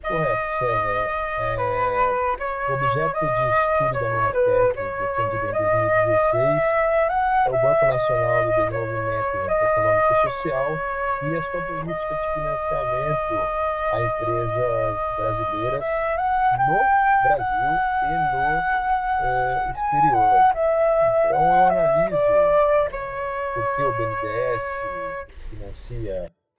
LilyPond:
\new Staff \with { instrumentName = "flute" } { \time 4/4 \tempo 4 = 76 dis''2 b'4 cis''4 | dis''4 cis''8 b'8 cis''4 dis''4 | e''4 fis''8 e''8 dis''4 cis''4 | dis''4 cis''2 dis''4~ |
dis''1 | e''8 fis''8 g''4 fis''2~ | fis''4 gis''8 fis''8 e''4 fis''8 e''8 | d''4 cis''2. | }